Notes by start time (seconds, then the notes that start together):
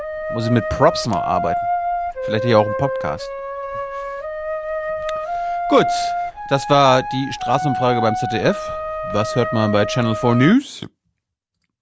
0.00 D#5
1.08 F5
2.14 C5
3.17 C#5
4.21 D#5
5.25 F5
6.33 G#5
7.37 F#5
8.42 D#5